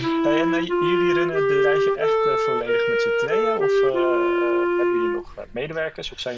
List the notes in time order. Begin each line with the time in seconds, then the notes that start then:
0.00 E4
0.66 F4
1.32 G4
1.98 A4
2.64 A#4
3.28 A4
3.59 G4
3.92 F4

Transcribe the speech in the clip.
En uh, jullie runnen het bedrijfje echt uh, volledig met z'n tweeën? Of uh, hebben jullie nog medewerkers? Of zijn